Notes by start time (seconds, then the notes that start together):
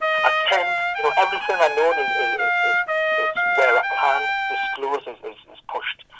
0.00 D#5
0.47 F5
0.94 G5
1.40 G#5
1.90 G5
2.38 F5
2.87 D#5
3.35 F5
3.82 G5